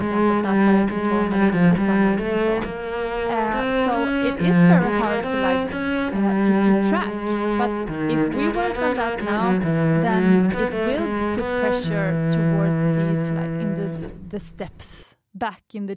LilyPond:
\new Staff \with { instrumentName = "cello" } { \time 4/4 \tempo 4 = 137 gis4 g4 gis4 g8 f8 | g4 a4 ais2 | c'4 cis'4 f4 gis8 ais8 | c'4 cis'4 g2 |
gis2 dis4 gis8 ais8 | b8 ais8 gis8 fis8 e4 fis4 | b8 a8 gis4 b4 e4~ | e1 | }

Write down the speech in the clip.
example sapphires and tourmalines and aquamarines and so on uh, so it is very hard to like uh, to to track. But if we work on that now, then it will put pressure towards these like in the the steps back in the